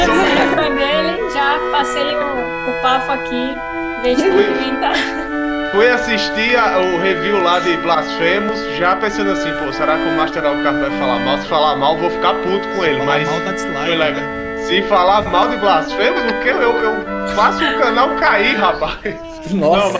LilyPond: <<
  \new Staff \with { instrumentName = "oboe" } { \time 4/4 \tempo 4 = 102 fis''4 cis''4 dis''2 | gis''2 g''2~ | g''4 fis''2 e''4~ | e''2.~ e''8 fis''8~ |
fis''8 g''4 fis''4 g''4 e''8~ | e''1~ | e''2 fis''4 g''4 | fis''4 e''2 fis''4 | }
  \new Staff \with { instrumentName = "trumpet" } { \time 4/4 ais'8 b'8 cis''8 ais'8 b'2~ | b'2. a'4~ | a'1~ | a'1~ |
a'2~ a'8 b'4 a'8~ | a'1~ | a'2. b'4 | fis'4 b'4 a'2 | }
  \new Staff \with { instrumentName = "cello" } { \time 4/4 cis'4 fis'2. | e'1~ | e'4 d'2 cis'4~ | cis'2.~ cis'8 d'8~ |
d'8 e'4 d'2 cis'8~ | cis'1~ | cis'2 d'2~ | d'2 cis'4 a4 | }
  \new Staff \with { instrumentName = "bassoon" } { \time 4/4 fis8 gis8 ais8 fis8 b4 b,4 | e2 e'4 cis'4~ | cis'4 d'4 d4 a4~ | a2.~ a8 d'8~ |
d'8 cis'4 d'4 g4 a8~ | a1~ | a2 d'8 cis'8 b4 | a4 g4 a4 d4 | }
>>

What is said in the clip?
Falei dele, já passei o, o pafo aqui. Vejo de cumprimentar. Fui assistir a, o review lá de Blasphemous, já pensando assim, pô, será que o Master Alucard vai falar mal? Se falar mal, vou ficar puto com ele. Se mas mal dá dislike, né? Se falar mal de blasfemos, o que? Eu, eu faço o canal cair, rapaz. Nossa.